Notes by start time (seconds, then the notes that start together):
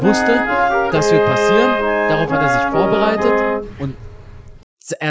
0.00 C4 D#4 G#4 F#5
0.45 C#4 F4 F5
0.69 G4 A#4
0.90 G#3 G#4 C5 D#5
1.80 D#4 G#5
2.28 C#4 G#4 F5
2.71 G3 A#4 D#5
3.16 G#3 C4 G#4